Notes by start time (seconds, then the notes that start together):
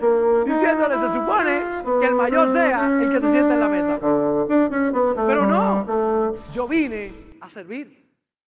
0.00 A#3
0.47 D#4
0.91 E4
1.39 F4
1.84 B3
2.28 C4
2.75 C#4
3.20 D4
4.00 D3
4.48 D4
4.70 C#4
4.92 B3
5.15 A3
5.38 G3
5.86 A3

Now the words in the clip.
diciéndole, se supone que el mayor sea el que se sienta en la mesa. Pero no, yo vine a servir.